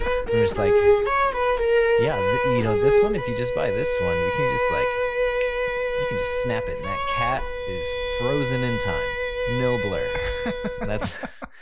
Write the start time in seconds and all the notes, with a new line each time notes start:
0.00 B4
0.27 A#4
0.55 G#4
1.06 C#5
1.32 B4
1.58 A#4
2.10 B4
2.65 G#4
3.17 B4
6.83 C#5
7.37 B4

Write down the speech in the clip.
i'm just like yeah th- you know this one if you just buy this one we can just like you can just snap it and that cat is frozen in time no blur that's